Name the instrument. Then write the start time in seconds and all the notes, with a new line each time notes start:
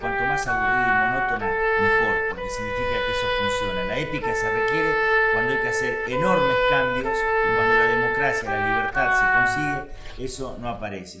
oboe
0.00 G4
0.46 F#4
1.40 A4
2.37 B4
4.21 A4
6.11 B4
7.04 A4
8.45 G4
8.93 F#4